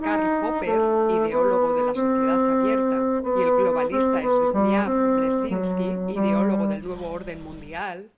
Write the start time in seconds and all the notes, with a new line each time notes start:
0.00 D#4
0.65 A3
1.30 B3
1.94 C4
3.23 B3
3.91 C4
4.21 B3
4.52 G3
4.84 C4
5.49 F#3
6.13 G3